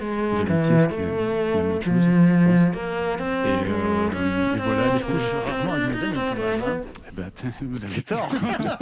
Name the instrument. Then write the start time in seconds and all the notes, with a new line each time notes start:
cello
0.00 G#3
0.49 E3
0.90 A3
1.85 F3
2.73 A#3
3.18 C4
3.67 G#3
4.12 C#4
4.58 C4
5.01 A#3
5.49 C4
5.69 D4
5.93 D#4
6.15 C4
6.37 A3
6.59 B3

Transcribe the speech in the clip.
ou d'amitié, ce qui est la même chose, je pense. Et, euh, et voilà, Je couche rarement avec mes amis quand même. Hein. Eh ben, vous avez tort.